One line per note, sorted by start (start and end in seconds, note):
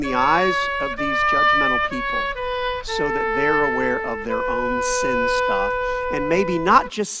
0.02 0.97 C#5
0.97 1.90 D5
1.90 2.35 C#5
2.35 2.82 B4
2.87 4.28 A4
4.28 6.90 B4